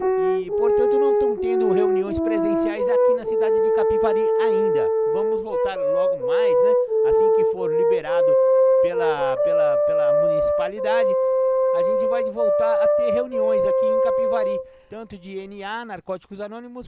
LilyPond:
\new Staff \with { instrumentName = "horn" } { \time 4/4 \tempo 4 = 131 fis'4 gis'2 fis'4~ | fis'8 e'4. b'4 a'4~ | a'1 | b'8 cis''4 b'4. a'4~ |
a'8 ais'4 c''2 ais'8 | c''8 d''2. c''8~ | c''2. d''4~ | d''4 c''2. | }